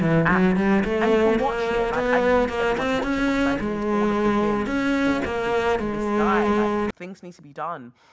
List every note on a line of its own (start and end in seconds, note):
0.00 0.28 E3
0.30 0.56 F#3
0.56 0.83 G3
0.84 1.39 A3
1.39 1.94 A#3
1.94 2.48 B3
2.48 2.76 A#3
2.77 3.03 C4
3.03 3.58 C#4
3.60 4.66 G#3
4.66 5.21 C#4
5.25 5.79 A#3
5.79 6.89 G#3